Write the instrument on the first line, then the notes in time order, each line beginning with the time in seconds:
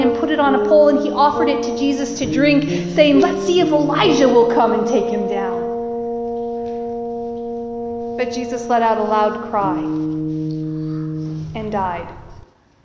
tuba
0.00 A#3
0.43 G#3
1.33 A#3
2.23 D#3
2.66 F3
3.12 G3
3.57 D#3
4.03 A#3
9.60 D#3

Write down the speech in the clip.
and put it on a pole, and he offered it to Jesus to drink, saying, Let's see if Elijah will come and take him down. But Jesus let out a loud cry and died.